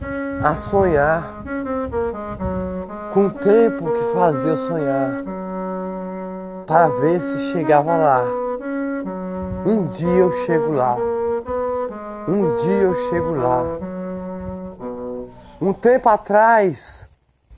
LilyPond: \new Staff \with { instrumentName = "bassoon" } { \time 4/4 \tempo 4 = 126 cis'4 gis2 cis'8 c'8 | ais8 gis8 fis4 gis4 cis'4 | ais4 c'4 cis'4 fis4~ | fis2 b4 cis'4 |
dis'8 cis'8 b4 cis'4 fis4~ | fis4 b4 ais8 gis8 ais4 | b4 gis4 ais4 b4 | e4 fis2 b,4 | }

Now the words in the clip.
a sonhar com o tempo que fazia eu sonhar para ver se chegava lá. Um dia eu chego lá. Um dia eu chego lá. Um tempo atrás